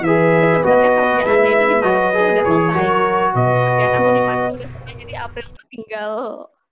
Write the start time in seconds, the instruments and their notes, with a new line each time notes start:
0.00 tuba E3, horn B4, trumpet E5
0.06 trombone G#4
0.63 tuba B3, trombone F#4, trumpet D#5
1.24 tuba G#3, trombone E4, trumpet E5
1.81 tuba F#3, trombone F#4, trumpet D#5
2.14 trombone G#4
2.44 tuba E3, trumpet C#5
2.73 tuba F#3, trombone F#4, horn A#4
3.34 tuba B2, horn B4, trumpet D#5
3.97 tuba B3